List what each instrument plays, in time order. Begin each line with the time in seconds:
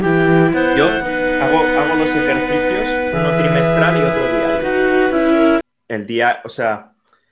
0.00 cello E3, viola E4, clarinet G4 G5
0.53 cello B3, clarinet C5 F#5
0.79 cello A3
0.99 cello B3, viola D#4, clarinet B4
3.12 cello E3, viola G#4, clarinet E5
4.11 cello E4
4.61 cello D#4, viola F#4, clarinet F#5
5.09 cello C#4, viola E4, clarinet E5
5.35 clarinet A#4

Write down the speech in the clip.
Yo hago, hago dos ejercicios, uno trimestral y otro diario. El día, o sea,